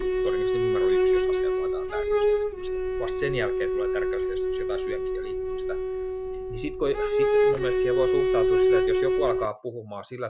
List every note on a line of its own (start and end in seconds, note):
0.00 1.88 F#4
1.89 2.51 G#4
2.51 6.94 F#4
6.94 7.57 G#4
7.58 9.45 F#4